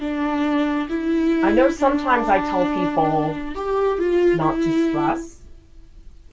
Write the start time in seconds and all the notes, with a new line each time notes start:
0.00 D4
0.89 E4
1.78 D4
3.55 G4
3.98 F4
4.40 E4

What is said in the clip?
I know sometimes I tell people not to stress